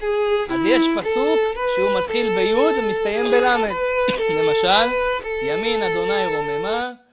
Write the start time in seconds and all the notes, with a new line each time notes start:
0.00 G#4
0.49 E4
1.04 A4
1.55 B4
2.07 A4
3.12 G#4
3.53 A4
3.68 B4
4.17 A4
4.69 B4
5.23 A4